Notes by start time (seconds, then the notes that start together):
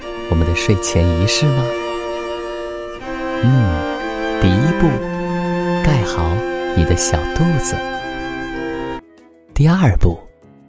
0.00 A#3 F4 D5 A#5
2.99 C4 E4 C5 G5
3.50 A#3 D4
4.00 A3 E4
4.53 G3
4.99 F3 F4 A5
5.99 C4 G5
7.98 C3 E4
8.51 A#4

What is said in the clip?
我们的睡前仪式吗？嗯，第一步，盖好你的小肚子。第二步，